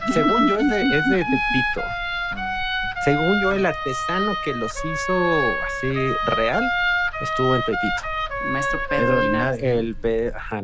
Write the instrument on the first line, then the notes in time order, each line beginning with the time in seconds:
oboe
0.00 E5
0.58 F#5
1.19 G#5
1.77 F5
2.36 F#5
2.95 F5
3.54 D#5
4.75 C#5
5.94 D#5
6.52 F5
7.12 D#5
7.71 F5
8.02 D#5
8.29 C#5
8.88 C5